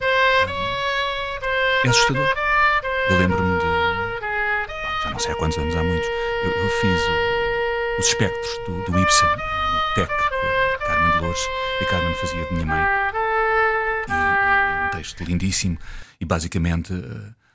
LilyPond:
\new Staff \with { instrumentName = "oboe" } { \time 4/4 \tempo 4 = 128 c''4 cis''2 c''4 | ais'8 c''8 d''4 c''4 ais'4~ | ais'4 gis'4 dis''4 ais'4~ | ais'1~ |
ais'2. d''4 | dis''4. d''8 c''4 d''4 | c''2. g'4 | a'2 g'2 | }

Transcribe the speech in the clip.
hum, é assustador. Eu lembro-me de. Bom, já não sei há quantos anos, há muitos. Eu, eu fiz o, os espectros do, do Ibsen uh, no TEC com a Carmen Dolores e a Carmen fazia de minha mãe. e, e, é um texto lindíssimo e basicamente uh,